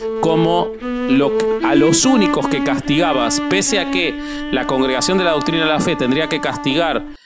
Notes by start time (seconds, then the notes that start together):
0.00 A3
0.81 B3
1.20 A3
1.60 E4
2.01 D4
2.38 C#4
2.84 D4
3.65 C#4
4.02 D4